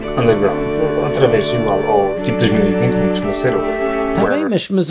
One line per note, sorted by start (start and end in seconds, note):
0.00 2.15 D3
0.00 2.14 A3
0.00 2.18 F#4
0.00 3.22 D5
2.15 3.22 F#3
2.15 3.77 D4
2.15 3.22 A4
3.22 4.29 A3
3.22 4.29 G4
3.22 4.29 E5
3.78 4.29 C#4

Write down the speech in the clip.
Underground, outra vez igual, ou tipo 2020, como costuma ser, ou Está bem, mas, mas